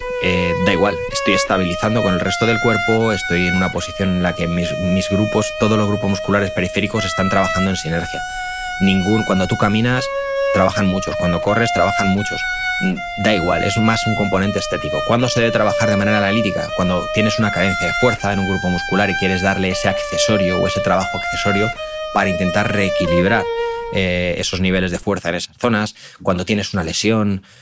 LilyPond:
\new Staff \with { instrumentName = "violin" } { \time 4/4 \tempo 4 = 80 b'4. cis''8 dis''4 f''4 | fis''4 dis''2.~ | dis''4~ dis''16 e''4 fis''4.~ fis''16~ | fis''4~ fis''16 cis''4 dis''4 f''8.~ |
f''16 fis''4 f''2 dis''8.~ | dis''16 d''2 dis''4 f''8.~ | f''16 g''2 d''4.~ d''16 | f''4 dis''4. d''16 c''16 ais'4 | }